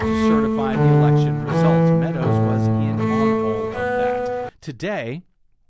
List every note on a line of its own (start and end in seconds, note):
0.00 0.74 A3
0.74 1.49 D3
1.50 2.24 E3
2.24 2.99 A2
2.99 3.73 A3
3.73 4.48 B3